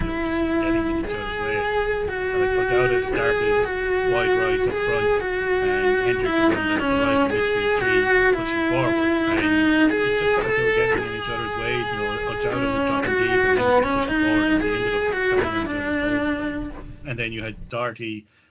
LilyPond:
\new Staff \with { instrumentName = "cello" } { \time 4/4 \tempo 4 = 115 e'2 gis'2 | fis'2 gis'4 fis'4~ | fis'4 gis'4 fis'2 | e'8 dis'8 cis'4 gis'4 fis'4 |
e'2 dis'4 gis'4 | a'4 gis'2. | cis'4 fis'4 b8 cis'8 dis'4 | gis'4 fis'8 e'8 d'2 | }